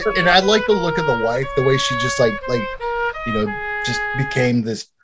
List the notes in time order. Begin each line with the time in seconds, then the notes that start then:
0.00 C#5
0.40 B4
0.69 A#4
1.41 C#5
2.41 C5
2.79 A#4
3.13 D#5
3.45 G#4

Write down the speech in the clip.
and i like the look of the wife the way she just like like you know just became this